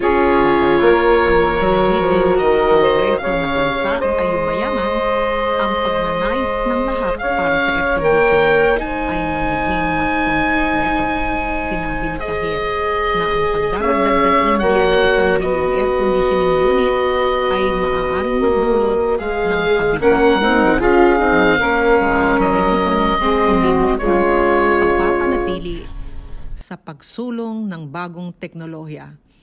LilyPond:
<<
  \new Staff \with { instrumentName = "oboe" } { \time 4/4 \tempo 4 = 75 cis''2. dis''4 | f''4 dis''2.~ | dis''4 f''4 g''4 gis''4~ | gis''2.~ gis''16 dis''8.~ |
dis''4~ dis''16 e''4 fis''4 dis''8.~ | dis''1 | f''4 fis''4 f''2 | dis''2 cis''2 | }
  \new Staff \with { instrumentName = "saxophone" } { \time 4/4 gis'4 ais'2~ ais'8 c''8 | cis''4 c''2.~ | c''4 cis''2 c''4~ | c''1~ |
c''4~ c''16 cis''2 b'8.~ | b'1~ | b'4 ais'4 gis'4 ais'4~ | ais'4 gis'8 fis'8 f'2 | }
  \new Staff \with { instrumentName = "viola" } { \time 4/4 f'2 fis'2 | gis'1~ | gis'2 ais'4 dis'4~ | dis'2.~ dis'16 gis'8.~ |
gis'2~ gis'16 fis'4.~ fis'16~ | fis'1 | gis'4 cis'8 dis'8 f'8 dis'8 cis'4~ | cis'4 c'4 gis2 | }
  \new Staff \with { instrumentName = "bassoon" } { \time 4/4 cis'4 ais4 fis8 f8 dis4 | cis4 gis2.~ | gis4 cis'4 ais4 gis4~ | gis1~ |
gis4~ gis16 cis'4 ais4 b8.~ | b2. ais4 | gis4 ais8 c'8 cis'8 c'8 ais8 gis8 | fis4 gis4 cis2 | }
>>